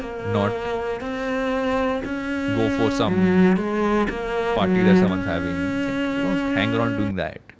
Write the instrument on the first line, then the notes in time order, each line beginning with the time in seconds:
cello
0.00 A#3
1.00 C4
2.04 C#4
3.06 F#3
3.56 G#3
4.09 A#3
4.59 F#3
5.08 C#4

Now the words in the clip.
not go for some party that someone's having. It's like, to hang around doing that.